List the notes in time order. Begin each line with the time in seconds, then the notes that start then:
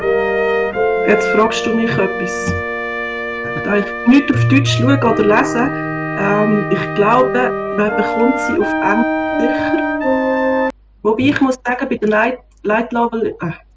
0.00 G3 A#3 A#4 D#5
0.72 A3 F4 C5 F5
1.43 A#3 A#4 D5
4.32 A#2
4.65 D#5
5.01 D#3 G4
7.16 G3
7.86 A#3 D4 F5
8.59 D#4 G5
9.32 D4
10.00 C4 C5 A5